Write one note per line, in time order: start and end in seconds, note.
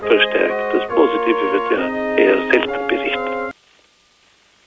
0.00 0.88 G#3
0.00 0.45 G#4
0.00 0.89 C5
0.00 0.88 D#5
0.48 0.89 F#4
0.88 1.76 A#3
0.88 1.77 F4
0.88 1.77 A#4
0.88 1.76 C#5
1.76 2.64 C4
1.76 2.65 D#4
1.76 3.51 G#4
1.76 2.65 D#5
2.64 3.51 C#4
2.64 3.09 C#4
2.64 3.51 F5
3.09 3.51 C4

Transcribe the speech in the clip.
verstärkt. Das Positive wird ja eher selten berichtet.